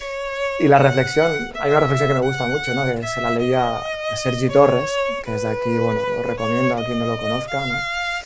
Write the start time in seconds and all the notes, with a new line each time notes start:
0.00 C#5
0.77 F#5
1.54 E5
2.22 F#5
3.02 E5
3.39 D#5
4.49 C#5
5.25 B4
6.38 C#5
6.77 D#5
7.47 F5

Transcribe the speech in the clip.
y la reflexión, hay una reflexión que me gusta mucho, ¿no? que se la leía a Sergi Torres, que desde aquí, bueno, lo recomiendo a quien no lo conozca, ¿no?